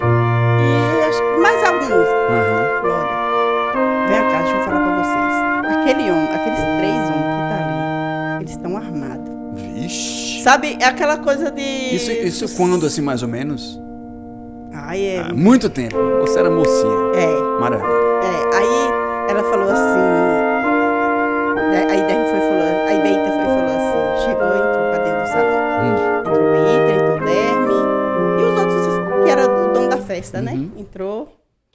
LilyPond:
<<
  \new Staff \with { instrumentName = "trumpet" } { \time 4/4 \tempo 4 = 64 d''4. dis''8 f''4 d''4 | c''4 f''4 g''2~ | g''4 f''2.~ | f''1~ |
f''2. d''4~ | d''4 f''2 g''4~ | g''2 f''2 | dis''4 c''8 d''2~ d''8 | }
  \new Staff \with { instrumentName = "horn" } { \time 4/4 ais'2 c''4 ais'4 | c''4 ais'2.~ | ais'1~ | ais'1~ |
ais'4 c''2 ais'4~ | ais'4 a'4 ais'2~ | ais'4 c''2 ais'8 gis'8 | g'4 dis'4 gis'4 g'8 f'8 | }
  \new Staff \with { instrumentName = "trombone" } { \time 4/4 f'1 | dis'4 f'4 dis'2~ | dis'4 d'2.~ | d'1~ |
d'4 c'2 f'4~ | f'4 dis'4 f'4 dis'4~ | dis'2. d'4 | ais4 c'2 b4 | }
  \new Staff \with { instrumentName = "tuba" } { \time 4/4 ais,4 ais4 a4 ais4 | c'4 d'4 dis'4 dis4~ | dis4 ais2.~ | ais1~ |
ais4 a2 ais4~ | ais4 c'4 d'4 dis'4~ | dis'8 d'8 c'8 ais8 gis4 ais4 | dis4 gis8 g8 f4 g4 | }
>>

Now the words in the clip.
e acho que mais alguns. Aham. Falou, olha, vem cá, deixa eu falar para vocês. Aquele homem, aqueles três homens que tá ali, eles estão armados. Vixe. Sabe, é aquela coisa de... Isso, isso quando, assim, mais ou menos? Ai, é... Há muito tempo. Você era mocinha. É, Maravilha. É, aí ela falou assim. Aí Derme foi falou, aí Beita foi falou assim, chegou, entrou para dentro do salão. Hum. Entrou Beita, entrou Derme e os outros que era o dono da festa, né? Entrou.